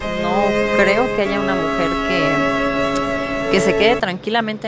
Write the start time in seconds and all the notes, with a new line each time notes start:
0.00 G#3 G#4 C5 D#5
1.23 C#4 C#5 E5
3.41 A4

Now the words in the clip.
no creo que haya una mujer que, que se quede tranquilamente